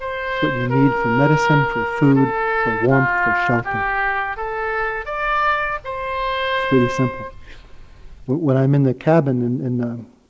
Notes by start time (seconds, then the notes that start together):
0.00 C5
0.69 A#4
2.15 A4
2.89 F4
3.64 G4
4.36 A4
5.05 D5
5.84 C5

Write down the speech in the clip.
It's what you need for medicine, for food, for warmth, for shelter. It's pretty simple. When I'm in the cabin in, in, uh,